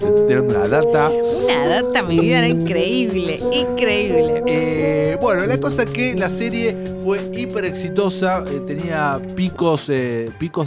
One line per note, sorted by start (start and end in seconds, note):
0.00 0.68 G#3
0.71 1.38 A#3
1.38 2.06 B3
2.07 2.71 E3
2.71 3.39 F#3
3.40 4.08 B3
4.09 4.41 A#3
4.41 4.75 B3
4.79 5.44 C#4
5.44 6.11 C#3
6.11 9.52 F#3